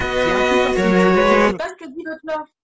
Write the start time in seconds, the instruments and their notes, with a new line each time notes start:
0.00 cello B3 F#4, viola B4, violin D#5
0.75 cello F#3, viola A#4, violin C#5
1.14 cello G#3, viola B4